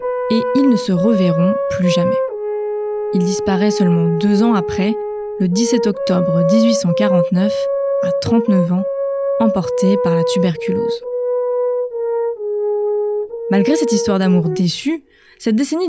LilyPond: \new Staff \with { instrumentName = "horn" } { \time 4/4 \tempo 4 = 131 b'2 cis''2 | c''4 gis'2.~ | gis'1 | ais'4 cis''2 c''4 |
cis''2 ais'8 c''8 cis''4~ | cis''4 b'2 ais'4 | b'2 ais'4 gis'4~ | gis'4 ais'2 gis'8 fis'8 | }